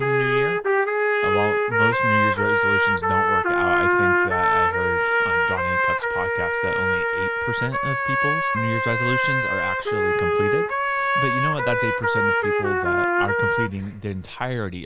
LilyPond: \new Staff \with { instrumentName = "trumpet" } { \time 4/4 \tempo 4 = 140 gis'4. g'8 gis'2 | ais'8 c''4 ais'4. a'4 | f'2 a'4 ais'4~ | ais'4 c''4 ais'2~ |
ais'2 cis''2 | c''2. gis'4~ | gis'4 cis''2 b'4 | ais'4 gis'8 fis'8 f'4 ais'4 | }